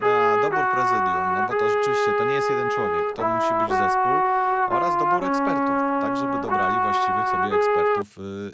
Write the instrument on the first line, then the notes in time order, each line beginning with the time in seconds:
trombone
0.01 G#4
0.51 F#4
1.50 G#4
3.19 E4
3.70 F#4
4.70 F4
5.20 C#4
6.49 F#4
7.50 G#4